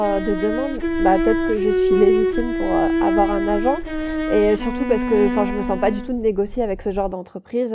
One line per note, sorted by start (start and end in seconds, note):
0.00 0.76 D#4
0.81 1.56 E4
1.56 2.32 F#4
2.32 3.84 E4
3.85 4.58 D#4
4.58 6.10 B3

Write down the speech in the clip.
euh, de demande, bah, peut-être que je suis légitime pour euh, avoir un agent. Et surtout parce que je me sens pas du tout de négocier avec ce genre d'entreprise.